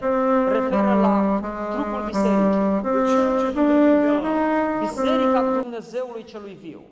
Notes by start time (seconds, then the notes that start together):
0.01 C4
0.71 G3
1.41 G#3
2.12 G3
2.82 C4
3.55 D4
4.22 D#4
4.95 C4